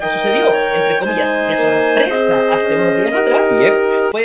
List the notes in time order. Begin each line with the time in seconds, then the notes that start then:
0.00 D#3 A#4 D#5 G5
0.52 C#5
1.01 G#3 D#4 C5 G#5
1.56 A#3
2.07 C4 G#4 D#5
2.61 C#4
3.10 D#4 G4 A#4